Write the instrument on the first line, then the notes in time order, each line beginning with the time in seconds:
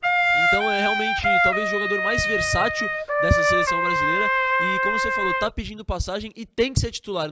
trumpet
0.03 F5
0.60 G5
1.23 F5
1.52 D#5
3.08 D5
3.66 C5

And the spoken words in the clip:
Então é realmente talvez o jogador mais versátil dessa seleção brasileira. E como você falou, tá pedindo passagem e tem que ser titular.